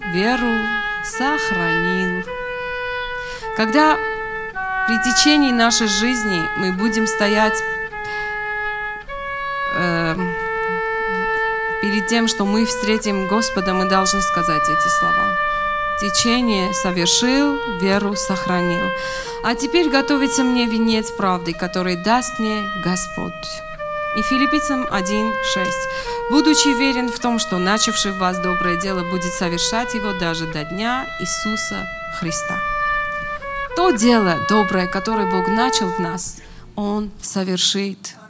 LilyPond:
\new Staff \with { instrumentName = "oboe" } { \time 4/4 \tempo 4 = 53 gis'4 a'4 b'4 a'4 | fis'4 gis'4 a'4 gis'4 | cis''4 a'2 b'8 c''8 | d''2~ d''8 c''8 ais'4 |
c''4 ais'2 dis''4~ | dis''4 d''4 c''4 ais'4 | dis''4 d''8 c''8 b'4 e''4~ | e''8 d''4 cis''16 b'16 cis''4 a'4 | }